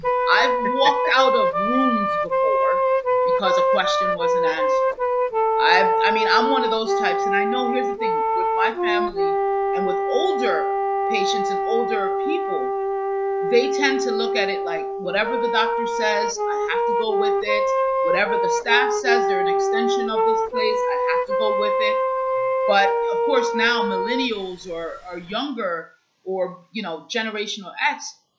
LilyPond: \new Staff \with { instrumentName = "saxophone" } { \time 4/4 \tempo 4 = 79 b'4. c''8 d''4 c''4 | b'8 c''8 d''8 b'8 c''8 b'8 a'4~ | a'4 g'4. a'4 f'8 | g'1~ |
g'1 | ais'4. gis'8 ais'8 g'8 c''4 | ais'8 gis'8 g'4. a'8 b'4 | c''2 ais'2 | }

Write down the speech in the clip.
I've walked out of rooms before because a question wasn't answered. I've, I mean, I'm one of those types, and I know. Here's the thing: with my family and with older patients and older people, they tend to look at it like whatever the doctor says, I have to go with it. Whatever the staff says, they're an extension of this place. I have to go with it. But of course, now millennials or, or younger or you know generational X,